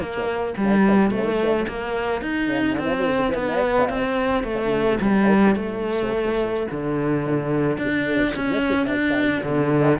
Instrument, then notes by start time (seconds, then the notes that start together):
cello
0.00 A#3
0.57 G3
1.10 A3
1.68 A#3
2.21 D#4
2.78 C4
3.34 B3
3.89 C4
4.43 A3
5.01 G3
5.55 A3
6.71 D3
7.77 D4
8.35 C#4
8.86 D4
9.43 D3